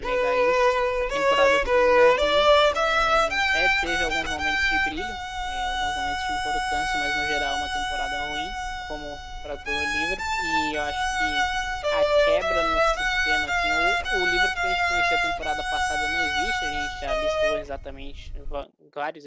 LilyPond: \new Staff \with { instrumentName = "violin" } { \time 4/4 \tempo 4 = 109 b'2 cis''4 b'4 | d''4 e''4 g''4 fis''8 g''16 fis''16 | g''4 fis''2.~ | fis''1~ |
fis''4. gis''4 a''4 fis''8~ | fis''4. d''4 e''4 fis''8~ | fis''8 f''4 fis''4 f''4. | fis''2. dis''4 | }